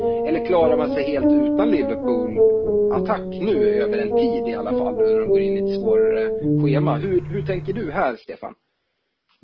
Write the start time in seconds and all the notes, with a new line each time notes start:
0.00 A#3
0.60 B3
0.87 C#4
1.20 D4
1.78 C#4
2.02 B3
2.35 A3
2.65 G#3
2.93 F#3
3.53 G#3
4.10 A#3
4.69 B3
4.96 A3
5.26 G3
5.83 A3
6.41 D3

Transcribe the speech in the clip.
Eller klarar man sig helt utan Liverpool attack nu över en tid i alla fall nu när de går in i ett svårare schema. Hur, hur tänker du här Stefan?